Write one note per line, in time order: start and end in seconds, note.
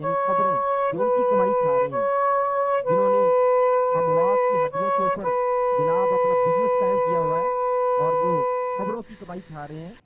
0.00 0.94 C#5
0.95 1.89 B4
1.89 2.83 C#5
2.83 4.70 B4
4.70 5.17 C#5
5.22 9.00 B4